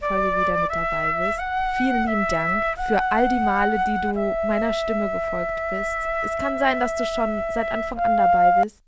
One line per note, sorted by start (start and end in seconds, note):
0.01 0.69 D5
0.69 1.38 E5
1.38 2.06 F#5
2.06 2.75 E5
2.76 4.14 F#5
4.14 7.93 E5
7.95 8.63 F5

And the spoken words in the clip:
Folge wieder mit dabei bist. Vielen lieben Dank für all die Male, die du meiner Stimme gefolgt bist. Es kann sein, dass du schon seit Anfang an dabei bist.